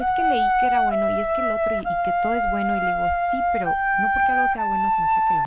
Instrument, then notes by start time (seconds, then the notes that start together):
flute
0.00 F#5
0.90 E5
1.83 F5
3.64 G5
4.57 A5